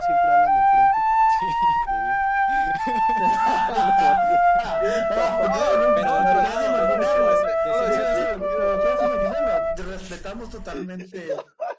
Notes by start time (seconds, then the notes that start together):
0.00 F5
0.45 G5
0.92 A5
1.38 A#5
1.86 G5
2.77 A5
3.74 G5
4.17 F5
4.67 E5
5.58 D5
6.02 G5
6.53 E5
6.98 D5
7.43 E5
8.39 D5
9.31 E5